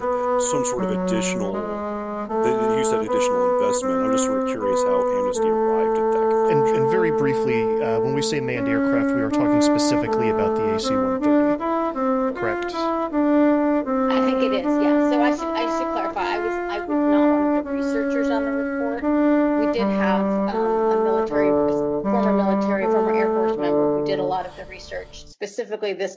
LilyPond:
\new Staff \with { instrumentName = "bassoon" } { \time 4/4 \tempo 4 = 79 b4 fis4 gis4 a4 | b4 c'4 b4 a4~ | a2.~ a16 cis'8.~ | cis'16 d'4 a4 c'8 d'8 e'8 c'16~ |
c'16 f'8 e'8 d'4 c'4 d'8.~ | d'16 e'4 f'4 d'4 cis'8.~ | cis'4 d'4 g4 a4 | d4 g4 a4 d4 | }